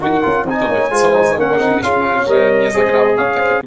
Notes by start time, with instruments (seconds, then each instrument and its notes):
0.00 tuba D#4, trombone F#4, horn A#4, trumpet F#5
0.22 tuba C#4, trombone F4
0.44 tuba C4, trombone D#4, horn D#5, trumpet G#5
0.68 tuba A#3, horn C#5
0.89 tuba G#3, trombone F4, horn C5
1.13 trombone D#4
1.36 tuba A#3, trombone C#4, horn A#4, trumpet F#5
1.58 tuba C4, trombone D#4
1.82 tuba C#4, trombone F4, horn G#4, trumpet F5
2.03 horn C#5
2.26 tuba G3, trombone A#4, trumpet D#5
2.73 tuba G#3, trombone G#4, horn C5
3.17 tuba C#4, horn C#5, trumpet F5
3.38 horn C5